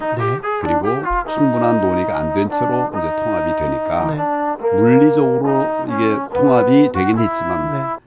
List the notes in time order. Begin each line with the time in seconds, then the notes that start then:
0.00 D#4
0.19 G4
0.43 G#4
0.64 D4
0.84 G4
1.04 F4
1.26 D#4
2.49 D4
2.94 D#4
4.17 D4
4.60 A#3
5.46 D#4
5.88 C#4
6.32 B3
6.94 F#4
7.16 E4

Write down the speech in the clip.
네. 그리고 충분한 논의가 안 된 채로 이제 통합이 되니까 네. 물리적으로 이게 통합이 되긴 했지만 네.